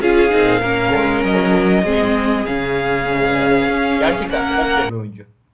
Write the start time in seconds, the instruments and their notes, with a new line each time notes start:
0.00 cello C#4, viola F4, violin G#4 F5
0.29 cello C4, viola D#4
0.60 cello A#3, viola C#4, violin A#4
0.95 cello G#3
1.24 cello F#3, violin D#5
1.84 cello G#3, viola C4, violin G#4
2.45 cello C#3, viola C#4, violin F5
3.67 cello C#4
4.29 cello A#3, violin A#4 F#5